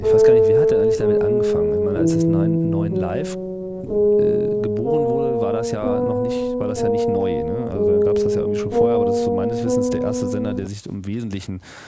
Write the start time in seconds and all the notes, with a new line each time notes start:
0.01 A3
0.98 G#3
1.95 E3
2.89 F#3
3.88 G#3
4.84 A#3
5.83 B3
6.75 A#3
7.74 G#3
8.71 A#3
9.64 B3